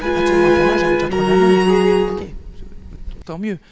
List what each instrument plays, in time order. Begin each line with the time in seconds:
0.00 cello G#3, viola F4, violin B4 G#5
1.07 cello F#3, viola F#4, violin A#4 A#5
1.67 violin G#4